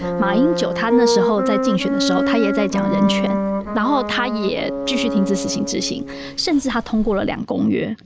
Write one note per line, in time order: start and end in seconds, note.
0.00 0.87 F3
0.87 1.32 A#3
1.36 1.78 C4
1.78 2.69 C#4
2.71 3.62 G3
3.64 4.51 G#3
4.51 6.33 C#3